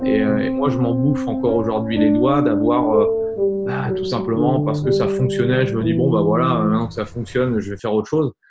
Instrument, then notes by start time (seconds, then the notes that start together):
tuba
0.00 C4
1.46 C#4
1.95 D4
2.89 A3
3.37 G3
3.87 F#3
4.34 D3
4.83 G3
5.80 E3